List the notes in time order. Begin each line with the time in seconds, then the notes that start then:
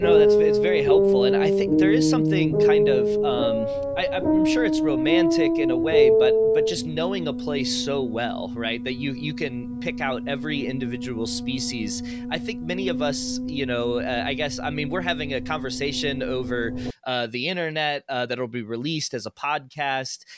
0.00 G#3
0.85 G3
1.67 D#3
2.52 G#3
3.37 C#4
4.24 D#4
5.06 E4
5.90 A3
6.74 B3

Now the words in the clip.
No, that's it's very helpful, and I think there is something kind of. Um, I, I'm sure it's romantic in a way, but but just knowing a place so well, right? That you you can pick out every individual species. I think many of us, you know, uh, I guess I mean we're having a conversation over uh, the internet uh, that'll be released as a podcast.